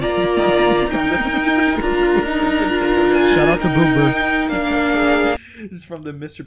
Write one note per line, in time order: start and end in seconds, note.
0.00 0.86 A#3
0.00 0.90 F4
0.00 0.90 D5
0.00 0.90 A#5
0.86 1.76 D#4
0.86 1.81 D#4
0.86 4.92 A#4
0.86 1.79 G5
1.80 3.60 D4
1.80 2.24 F4
1.80 3.13 A#5
2.24 2.69 D#4
2.69 3.58 F4
3.13 3.58 G#5
3.60 4.49 D#4
3.60 4.48 D#4
3.60 4.48 G5
4.48 5.37 A#3
4.48 5.37 D4
4.48 5.37 F5
4.92 5.37 G#4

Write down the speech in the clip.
um, from the from the Mister Potato Head. Shout out to Bill Burr. this is from the Mr.